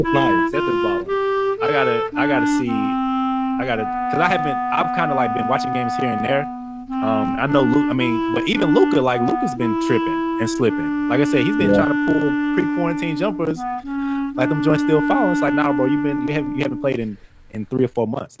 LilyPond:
\new Staff \with { instrumentName = "clarinet" } { \time 4/4 \tempo 4 = 113 e'4 f'4 g'4 a'4 | d'4 c'2 b4~ | b1~ | b4 c'4 d'4 e'4 |
d'4 b4 e'2 | d'1~ | d'4. b8 cis'4 d'4~ | d'1 | }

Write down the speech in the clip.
It's nice. Seth is balling. I gotta I gotta see. I gotta because I haven't. I've kind of like been watching games here and there. Um, I know Luke. I mean, but even Luka, like Luka's been tripping and slipping. Like I said, he's been Yeah. trying to pull pre-quarantine jumpers. Like them joints still falling. It's like, nah, bro, you've been you haven't you haven't played in in three or four months.